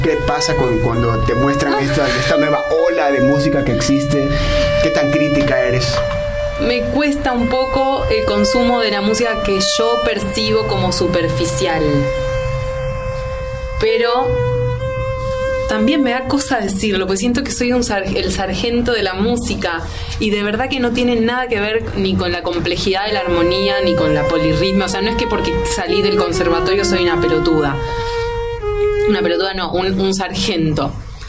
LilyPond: \new Staff \with { instrumentName = "violin" } { \time 4/4 \tempo 4 = 65 b'4 cis''4 d''4 cis''4 | d''1 | c''2 d''4 c''4~ | c''2. b'4 |
c''2 ais'2~ | ais'1~ | ais'4 c''2 ais'4 | gis'8 fis'8 f'4 ais'4 gis'4 | }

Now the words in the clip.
¿Qué pasa con, cuando te muestran esta, esta nueva ola de música que existe? ¿Qué tan crítica eres? Me cuesta un poco el consumo de la música que yo percibo como superficial. Pero también me da cosa decirlo, porque siento que soy un sar- el sargento de la música y de verdad que no tiene nada que ver ni con la complejidad de la armonía ni con la polirritmia. O sea, no es que porque salí del conservatorio soy una pelotuda. Una pelotuda no, un, sargento.